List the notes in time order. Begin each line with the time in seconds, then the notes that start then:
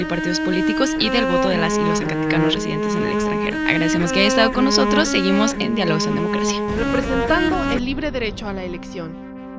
0.00 D#4
1.02 C4
1.51 G#3
2.04 D#3
2.54 G#3
3.51 D#4
4.03 C4
4.54 G#3
5.04 C#4
5.54 G#3
6.78 C#4
7.03 A#3
7.28 D#4
7.52 C#4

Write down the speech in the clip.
y partidos políticos y del voto de las y los zacatecanos residentes en el extranjero. Agradecemos que haya estado con nosotros. Seguimos en Diálogos en Democracia. Representando el libre derecho a la elección.